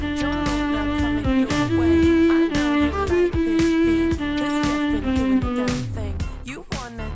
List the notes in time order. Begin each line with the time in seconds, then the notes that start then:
0.00 D4
1.23 C4
1.48 D4
1.69 E4
2.50 D4
2.92 G4
3.09 F4
3.34 E4
4.18 D4
5.02 C4
5.41 B3